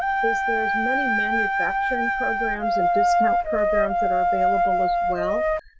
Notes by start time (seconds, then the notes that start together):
0.00 G5
2.58 F5
3.44 D#5
3.87 F5
5.15 D#5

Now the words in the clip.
is there's many manufacturing programs and discount programs that are available as well.